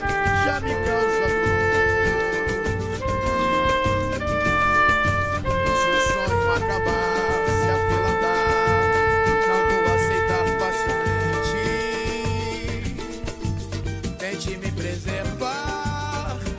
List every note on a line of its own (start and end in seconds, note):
0.00 0.60 G4
0.62 3.00 A4
3.00 4.19 C5
4.19 5.39 D5
5.44 6.28 C5
6.28 6.58 A#4
6.59 12.59 A4